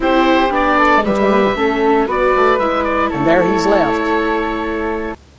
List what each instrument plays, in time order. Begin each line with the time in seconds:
0.00 bassoon C4, viola E4, flute G4, oboe C5
0.50 bassoon B3, viola D4, oboe D5
0.77 flute A4
1.04 bassoon G3, viola G4, flute B4, oboe E5
1.55 bassoon A3, viola C#4, flute A4
2.06 bassoon B3, viola F#4, flute B4, oboe D5
2.36 bassoon A3
2.58 bassoon G#3, viola E4, oboe E5
2.84 oboe D5
3.09 bassoon A3, flute A4, oboe C#5